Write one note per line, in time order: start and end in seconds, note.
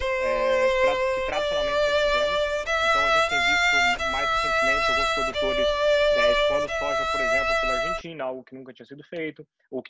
0.00 1.32 C5
1.32 2.65 D5
2.65 3.28 E5
3.28 3.95 F5
3.98 5.32 E5
5.33 6.67 D5
6.68 8.01 E5